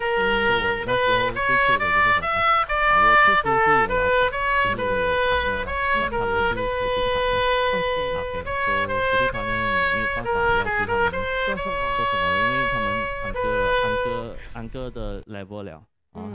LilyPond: \new Staff \with { instrumentName = "oboe" } { \time 4/4 \tempo 4 = 135 ais'2 b'4 cis''4 | d''4 e''4 d''4.~ d''16 a'16~ | a'8. b'4 cis''4 b'4~ b'16~ | b'8. cis''4 ais'4 b'4~ b'16~ |
b'2. cis''4 | c''4 cis''2 ais'4 | gis'8 ais'8 c''4 cis''2~ | cis''2 b'2 | }